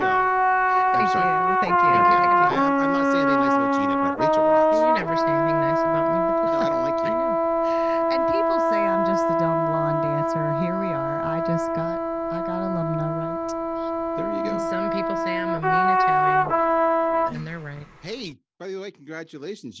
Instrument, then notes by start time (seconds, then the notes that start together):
trombone
0.00 F#4
1.68 F4
2.53 C#4
4.17 D#4
5.02 E4
15.62 F#4
16.48 E4